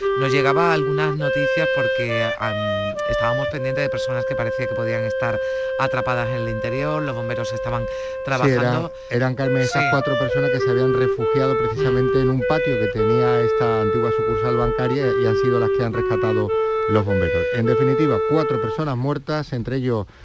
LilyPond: \new Staff \with { instrumentName = "clarinet" } { \time 4/4 \tempo 4 = 102 g'2 c''4. d''8 | dis''4 d''4 c''2~ | c''1~ | c''1 |
b'8 f''8 d''8 b'8 g'4 a'4 | g'4 b'4 a'2~ | a'4. g'4. fis'4 | a'4 b'4 a'2 | }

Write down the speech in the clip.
Nos llegaba algunas noticias porque am, estábamos pendientes de personas que parecía que podían estar atrapadas en el interior, los bomberos estaban Sí, trabajando. era- eran Carmen esas Sí. Mm. cuatro personas que se habían refugiado precisamente en un patio que tenía esta antigua sucursal bancaria y han sido las que han rescatado los bomberos. En definitiva, cuatro personas muertas, entre ellos